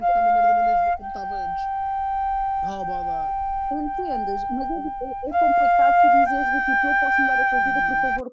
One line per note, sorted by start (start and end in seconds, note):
0.00 0.95 F5
0.95 5.30 G5
5.30 6.26 F5
6.26 8.19 G5